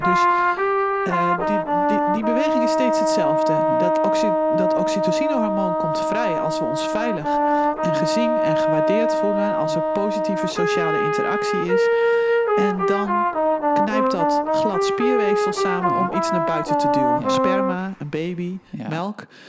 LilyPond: \new Staff \with { instrumentName = "trombone" } { \time 4/4 \tempo 4 = 108 f'4 g'4 f'8 dis'8 d'4 | dis'1~ | dis'1~ | dis'4 d'4 dis'2~ |
dis'2. gis'4~ | gis'4 ais'4. gis'8 g'8 f'8 | dis'8 d'8 c'8 d'8 dis'8 g'8 gis'4 | g'8 f'8 e'4 d'4 c'4 | }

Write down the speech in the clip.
Dus eh, die, die, die beweging is steeds hetzelfde. Dat, oxy, dat oxytocinehormoon komt vrij als we ons veilig en gezien en gewaardeerd voelen. Als er positieve sociale interactie is. En dan knijpt dat glad spierweefsel samen om iets naar buiten te duwen. Ja. Sperma, een baby, melk.